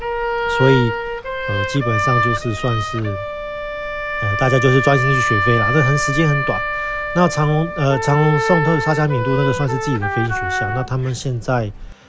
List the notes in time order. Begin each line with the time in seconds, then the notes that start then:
0.00 A#4
1.24 C5
1.80 D5
2.40 D#5
3.03 D5
7.89 A4
9.08 B4
9.67 A4
10.00 G4
10.28 F#4